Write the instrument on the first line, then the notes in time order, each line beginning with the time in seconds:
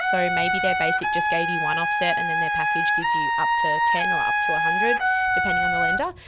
trumpet
0.00 F#5
1.01 G#5
3.02 A#5
3.98 G#5
5.00 F#5